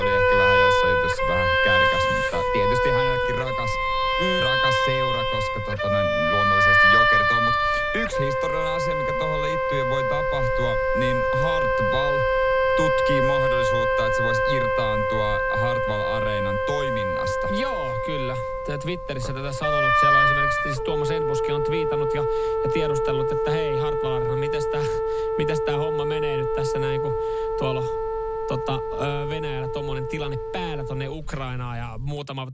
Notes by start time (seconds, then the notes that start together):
0.00 B4
1.17 C5
2.31 B4
3.45 C5
5.78 D5
8.11 C5
19.62 D5
20.76 A4